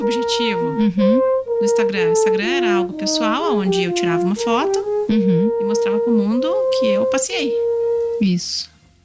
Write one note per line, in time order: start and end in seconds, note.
0.00 0.94 A#4
0.97 1.45 C5
1.46 1.94 A#4
1.94 2.41 A4
2.41 2.90 F4
2.90 3.38 D#4
3.38 3.63 G#4
3.64 3.86 G4
3.86 4.34 F4
4.36 4.60 A#4
4.60 4.82 G4
4.82 5.06 G#4
5.09 6.29 A#4
6.30 7.27 C5
7.29 8.25 A#4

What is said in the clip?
objetivo Uhum. do Instagram. O Instagram era algo pessoal, onde eu tirava uma foto Uhum. e mostrava pro mundo que eu passei. Isso.